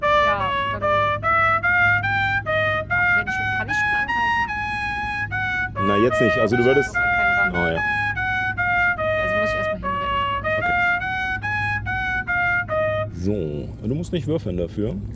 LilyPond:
\new Staff \with { instrumentName = "trumpet" } { \time 4/4 \tempo 4 = 147 d''4 cis''4 d''4 e''4 | f''4 g''4 dis''4 f''4 | fis''4 gis''4 ais''4 gis''4~ | gis''4 fis''4 cis''4 dis''4 |
fis''4 f''4. fis''8 gis''4 | fis''4 f''4 dis''2 | cis''4. dis''8 f''4 fis''4 | gis''4 fis''4 f''4 dis''4 | }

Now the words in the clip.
Ja, dann. Wenn ich schon. Kann ich schon angreifen? Na, jetzt nicht. Also du Ich würdest. doch an keinen ran. Oh ja. Okay, also muss ich erstmal hinrennen quasi. Okay. Let's go. So, du musst nicht würfeln dafür,